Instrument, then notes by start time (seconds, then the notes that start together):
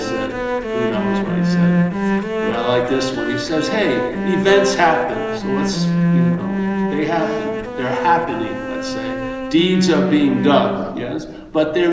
cello
0.00 C4
0.30 B3
0.62 A3
0.93 G3
1.27 F3
1.91 G3
2.22 A3
2.54 B3
2.87 C4
3.14 D4
3.49 C4
3.79 B3
4.14 G3
4.46 C4
4.76 B3
5.10 A3
5.41 G3
5.74 F3
6.38 G3
7.02 A3
7.64 B3
8.28 C4
9.55 F#3
10.20 G3